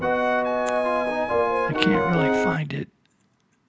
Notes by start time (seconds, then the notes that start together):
0.00 B3 F#4 D#5 F#5
0.44 G#5
0.84 F4
1.09 D#4
1.27 A#3 F4 D5
1.49 C5
1.71 D#4 F#4 A#4 F#5
1.93 C#4 F4
2.11 C4 D#4 G#4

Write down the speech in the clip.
I can't really find it